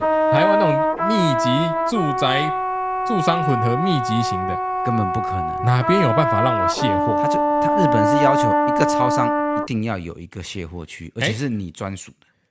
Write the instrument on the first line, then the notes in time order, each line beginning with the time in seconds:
trombone
0.00 D#4
0.97 E4
1.94 F#4
5.80 E4
6.78 D4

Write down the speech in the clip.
台湾那种密集住宅、住商混合密集型的，根本不可能。哪边有办法让我卸货？他就他日本是要求一个超商一定要有一个卸货区，而且是你专属的。